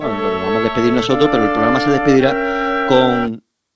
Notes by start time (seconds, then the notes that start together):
0.00 A3 A4 C#5 E5
1.08 D4 D5 F5
2.17 C#4 A#4 E5 G5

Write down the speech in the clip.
Vamos a despedir nosotros, pero el programa se despedirá con